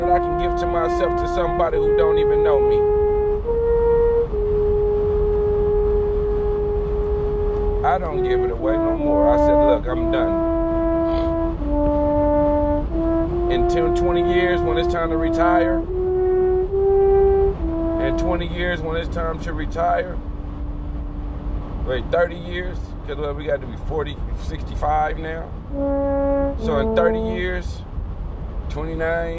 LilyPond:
\new Staff \with { instrumentName = "horn" } { \time 4/4 \tempo 4 = 70 f'2 gis'2 | ais'4 gis'2.~ | gis'4. fis'8 e'8 d'4 e'8~ | e'4. d'4. e'8 f'8~ |
f'4. e'4 fis'4 g'8~ | g'8 e'4 d'2~ d'8~ | d'1~ | d'2 cis'4 a4 | }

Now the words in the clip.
that I can give to myself to somebody who don't even know me. I don't give it away no more. I said, look, I'm done. In 10, 20 years, when it's time to retire, in 20 years, when it's time to retire, wait, 30 years, because we got to be 40, 65 now. So in 30 years, 29